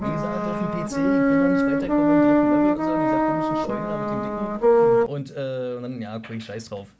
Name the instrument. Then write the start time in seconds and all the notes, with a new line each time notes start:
bassoon
0.00 G#3
0.89 C#4
1.87 D4
2.77 D#4
3.67 G#3
4.60 A#3